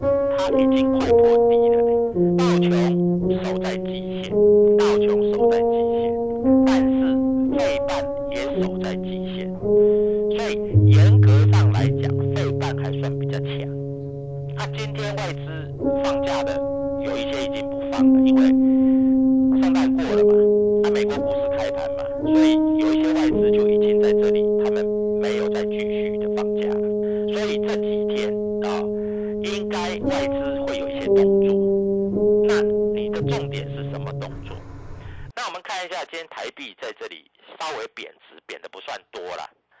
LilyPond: \new Staff \with { instrumentName = "tuba" } { \time 4/4 \tempo 4 = 56 cis'8 c'8 ais4 f4 fis4 | gis4 ais4 c'4 cis'4 | fis4 gis4 gis,4 cis4~ | cis2~ cis8. cis'4~ cis'16~ |
cis'8. c'2 gis4 cis'16~ | cis'8. dis'4 gis2~ gis16~ | gis1 | cis'4 g4 gis4 cis4 | }